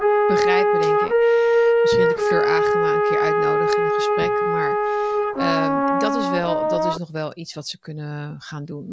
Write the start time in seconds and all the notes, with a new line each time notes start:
0.00 G#4
1.09 A#4
2.17 G#4
5.35 C#4
6.43 D#4